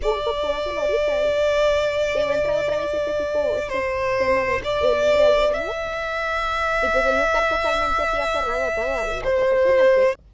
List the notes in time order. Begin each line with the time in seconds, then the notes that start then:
0.02 D5
3.68 C5
4.64 D5
5.53 E5
9.23 C5